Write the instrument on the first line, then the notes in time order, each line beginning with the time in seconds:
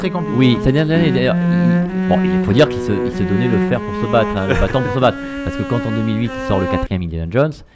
cello
0.00 G#3
0.93 F#3
1.26 F3
1.88 F#3
2.51 B2
3.12 F#3
3.75 G#3
4.37 A#3
4.70 B3
4.99 C#4
6.26 C4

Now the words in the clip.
très compliqué. Oui, ces dernières années, d'ailleurs, il, bon, il faut dire qu'il se, il se donnait le fer pour se battre, hein, le bâton pour se battre. Parce que quand en 2008 il sort le quatrième Indiana Jones,